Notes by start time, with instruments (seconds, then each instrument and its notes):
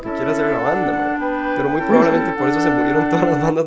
0.00 bassoon C#4, clarinet E4, oboe A4, flute E5
0.59 clarinet D4, bassoon D4, flute F#5
1.18 bassoon B3, oboe B4, flute G5
1.77 bassoon C#4, clarinet E4, oboe A4
2.34 bassoon D4, clarinet D4, flute F#5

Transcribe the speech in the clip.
que quiera hacer la banda, mae. Pero muy probablemente por eso se murieron todas las bandas